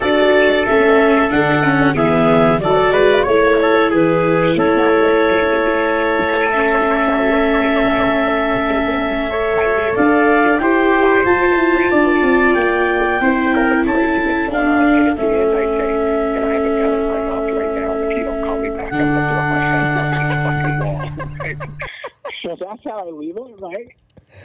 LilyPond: <<
  \new Staff \with { instrumentName = "clarinet" } { \time 4/4 \tempo 4 = 92 d''4 e''4 fis''4 e''4 | d''4 cis''4 b'4 cis''4~ | cis''2 e''2~ | e''2.~ e''16 f''8.~ |
f''16 g''4 a''2 g''8.~ | g''4~ g''16 a''4 f''4 e''8.~ | e''1~ | e''4 fis''2. | }
  \new Staff \with { instrumentName = "trumpet" } { \time 4/4 a'2. gis'4 | a'8 b'8 cis''8 a'8 gis'4 a'4~ | a'1~ | a'2~ a'16 cis''4 d''8.~ |
d''16 c''2 d''4.~ d''16~ | d''16 c''8 ais'8 a'2~ a'8.~ | a'1~ | a'1 | }
  \new Staff \with { instrumentName = "viola" } { \time 4/4 fis'4 cis'4 d'8 cis'8 b4 | fis'4 e'2.~ | e'2 cis'2~ | cis'2~ cis'16 a'4.~ a'16~ |
a'16 g'4 f'2~ f'8.~ | f'16 e'2 d'4 cis'8.~ | cis'1~ | cis'4 d'2. | }
  \new Staff \with { instrumentName = "tuba" } { \time 4/4 d'4 a4 d4 e4 | fis8 gis8 a4 e4 a4~ | a1~ | a2.~ a16 d'8.~ |
d'16 e'4 f'8 e'8 d'8 c'8 ais8.~ | ais16 c'4 cis'4 d'4 a8.~ | a1~ | a4 d2. | }
>>